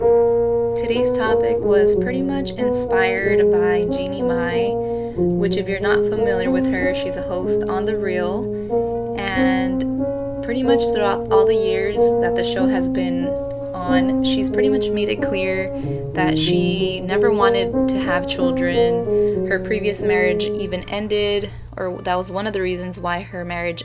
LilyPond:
\new Staff \with { instrumentName = "tuba" } { \time 4/4 \tempo 4 = 93 ais4. b8 ais8 gis8 fis4 | b8 ais8 gis4 cis'8 b8 ais4 | f8 fis8 gis8 ais8 c'8 cis'4 gis8~ | gis4. ais4 c'4 cis'8~ |
cis'8 ais4 a4 ais4 c'8~ | c'8 cis'4 c'4 gis4 cis'8~ | cis'8 cis8 dis8 f8 fis8 gis8 ais8 c'8 | cis'8 c'8 ais8 gis8 fis4 gis4 | }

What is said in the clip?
Today's topic was pretty much inspired by Jeannie Mai, which, if you're not familiar with her, she's a host on The Real. And pretty much throughout all the years that the show has been on, she's pretty much made it clear that she never wanted to have children. Her previous marriage even ended, or that was one of the reasons why her marriage